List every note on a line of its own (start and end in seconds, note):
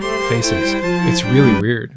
0.00 0.20 A3
0.00 0.40 G4
0.00 1.41 C5
0.00 0.41 C6
0.20 0.40 A#3
0.40 0.60 A3
0.40 0.83 E4
0.40 0.81 G5
0.64 0.82 G3
0.81 1.22 F3
0.81 1.00 F4
0.81 1.21 A5
1.00 1.20 E4
1.22 1.61 G3
1.22 1.61 D4
1.22 1.61 G5
1.44 1.61 B4